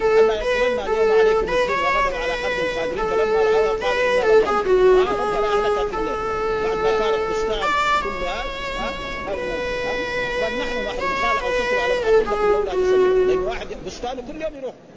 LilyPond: \new Staff \with { instrumentName = "viola" } { \time 4/4 \tempo 4 = 142 a'4 b'4 a'4. b'8 | cis''4 b'2 a'4~ | a'4 b'4 a'8 gis'8 fis'4 | gis'2 a'2~ |
a'2 d''4 cis''4~ | cis''2 b'2~ | b'2 cis''4 b'4~ | b'8 a'8 gis'4 fis'2 | }